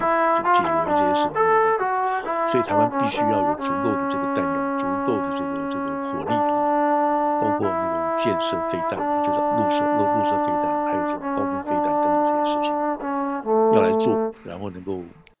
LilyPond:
\new Staff \with { instrumentName = "trombone" } { \time 4/4 \tempo 4 = 134 e'4 f'8 e'8 d'4 a'4 | fis'4 e'4 d'8 cis'8 d'4 | cis'1~ | cis'2 d'2~ |
d'4 e'2. | d'1~ | d'4 cis'4 d'2~ | d'4 cis'4 a2 | }